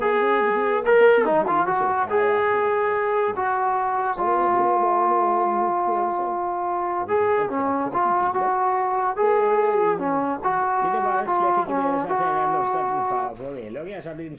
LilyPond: \new Staff \with { instrumentName = "trombone" } { \time 4/4 \tempo 4 = 144 gis'2 ais'4 dis'8 f'8 | fis'4 gis'2. | fis'2 f'2~ | f'1~ |
f'4 gis'4 cis'4 f'4 | fis'2 gis'2 | cis'4 fis'2 f'4 | cis'4 fis'2. | }